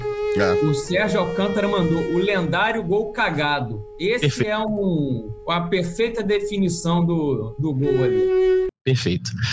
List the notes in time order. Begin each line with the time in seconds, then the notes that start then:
0.00 G#4
0.87 A#4
2.61 G#4
7.83 F#4